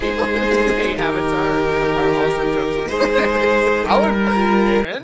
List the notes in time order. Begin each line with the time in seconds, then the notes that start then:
0.00 G#3 D#4 G#4 C5
0.96 D#3 G4 A#4
2.88 G#3 G#4 C5
3.86 G3 A#4
4.35 F4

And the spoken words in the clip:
People who hate Avatar are also Trump supporters. I would. Aaron.